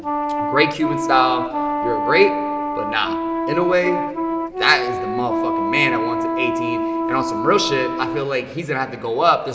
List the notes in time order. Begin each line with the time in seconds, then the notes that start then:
0.00 D4
0.77 E4
1.48 D4
3.00 E4
3.79 D4
4.11 E4
4.50 F#4
5.23 E4